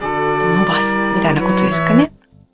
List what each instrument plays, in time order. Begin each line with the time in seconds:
0.00 cello D3, viola F#4, saxophone A4, oboe D5
0.68 cello G3, viola E4, saxophone A#4
1.37 cello F#3, saxophone B4, oboe C#5
1.70 cello E3, saxophone E5